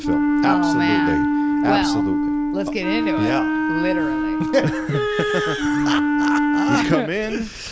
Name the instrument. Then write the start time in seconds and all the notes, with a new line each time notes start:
clarinet
0.00 D4
2.79 D#4
4.88 G#4
5.58 D4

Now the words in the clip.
film. Oh, Absolutely, Oh, man. Well, absolutely. let's get into it. Yeah. Literally. we come in.